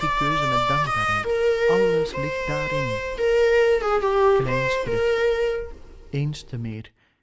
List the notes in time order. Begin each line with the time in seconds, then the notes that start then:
0.00 D5
0.86 D#5
1.24 A#4
2.13 C5
3.17 A#4
3.81 G#4
4.01 G4
4.47 C5
4.86 A#4